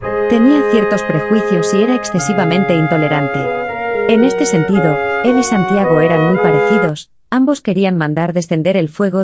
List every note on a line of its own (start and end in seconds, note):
0.01 2.15 G#3
0.01 3.66 G#4
0.01 2.15 C5
0.01 2.17 D#5
2.15 3.09 C#3
2.15 5.79 C#5
2.15 4.16 F5
3.09 3.36 C#4
3.41 3.68 B3
3.67 3.92 A#3
3.67 4.73 A#4
3.92 4.18 G#3
4.16 4.72 F#3
4.16 4.70 F#5
4.73 5.27 C#4
4.73 5.26 G#4
4.73 5.26 F5
5.26 5.55 A#3
5.26 6.34 F#4
5.26 5.80 F#5
5.55 5.82 F#3
5.79 6.10 B3
5.79 6.87 B4
5.79 6.34 D#5
6.10 6.34 A#3
6.34 6.88 G#3
6.34 6.89 G#4
6.34 6.88 F5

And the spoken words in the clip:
Tenía ciertos prejuicios y era excesivamente intolerante. En este sentido, él y Santiago eran muy parecidos, ambos querían mandar descender el fuego